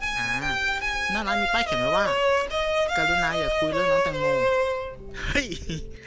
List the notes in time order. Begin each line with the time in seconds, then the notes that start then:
0.00 G#5
0.41 G5
0.80 G#5
1.27 F5
1.66 D#5
2.05 C#5
2.50 D#5
2.88 F5
3.30 D#5
3.72 C#5
4.12 C5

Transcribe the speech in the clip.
อ่าหน้าร้านมีป้ายเขียนไว้ว่ากรุณาอย่าคุยเรื่องน้องแตงโมเฮ้ย